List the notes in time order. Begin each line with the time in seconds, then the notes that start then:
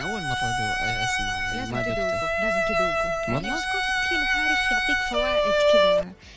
0.00 F#5
1.74 E5
3.42 F#5
5.13 D5